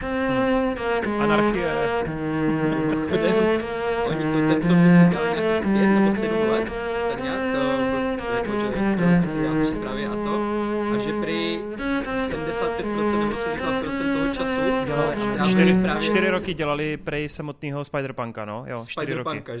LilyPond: \new Staff \with { instrumentName = "cello" } { \time 4/4 \tempo 4 = 117 c'4. ais8 gis4 ais4 | dis2 a4 ais4 | dis4 f4 ais8 a8 g4 | a4 ais4 c'2 |
ais8 gis8 g8 f8 dis4 gis4~ | gis2. cis'8 c'8 | ais4 gis4 ais8 c'8 cis'4 | c'4 ais8 gis8 fis4 gis4 | }